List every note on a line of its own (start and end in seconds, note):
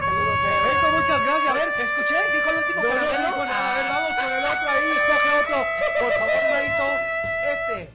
0.00 1.53 C#5
1.53 3.09 D5
3.12 4.67 F#5
4.67 5.45 D5
5.45 7.79 E5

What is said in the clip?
Saludos. Perfecto, muchas gracias. A ver, ¿Escuché? ¿Dijo el último no, no caramelo? dijo nada. A ver, vamos con el otro ahí, escoge otro. Por favor, Marito. Este.